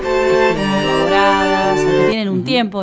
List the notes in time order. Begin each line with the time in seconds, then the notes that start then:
0.00 A3 F#4 C5 A5
0.55 G3 G4 D5 A#5
0.82 C4
1.05 D4 A5
1.61 D3 F#4
1.88 C5